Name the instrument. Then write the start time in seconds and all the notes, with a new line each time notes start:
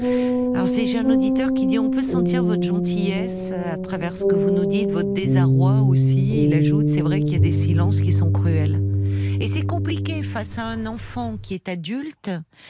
tuba
0.00 B3
1.02 C4
2.11 F3
3.15 F#3
4.19 G3
5.23 C3
6.33 D3
7.35 G2